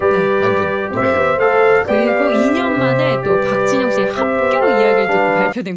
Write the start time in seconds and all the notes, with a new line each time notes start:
0.00 G3 G4 B4 D5
0.90 C4 C5 E5
1.14 B3
1.37 A3 A4 F5
1.85 B3 G4 D5 G5
2.06 F5
2.30 C4 E5
2.55 C5
2.66 B4
2.76 C3 C5
3.22 G3 B4 D5
4.15 C4 C5 E5
4.39 B3
4.60 A3 A4 F5
5.07 G3 D4 B4